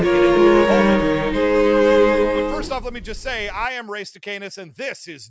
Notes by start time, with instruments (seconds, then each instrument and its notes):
0.00 cello A#3, viola F4, violin A#4 C#5
0.35 cello G#3
0.67 cello G3, viola D#4
1.01 cello D#3
1.32 cello G#3, violin G#4 C5